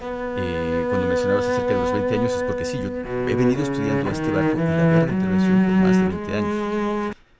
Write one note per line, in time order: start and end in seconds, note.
0.00 3.04 B3
3.04 3.54 B2
3.54 4.05 C#3
4.09 4.56 D#3
4.56 5.07 E3
5.10 6.10 F#3
6.10 7.12 G#3